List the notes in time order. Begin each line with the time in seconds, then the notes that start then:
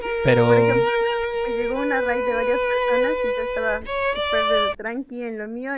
0.00 A#4
1.74 B4
3.86 C#5
4.15 D5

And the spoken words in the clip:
Pero. Por ejemplo, me llegó una raid de varias personas y yo estaba súper tranqui en lo mío